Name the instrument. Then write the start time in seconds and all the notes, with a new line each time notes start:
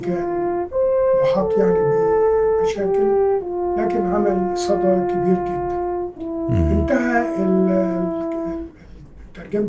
horn
0.00 F4
0.71 C5
1.39 A4
2.75 G4
3.41 F4
6.16 E4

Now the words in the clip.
كان محاط يعني بمشاكل لكن عمل صدى كبير جدا. انتهى ترجمة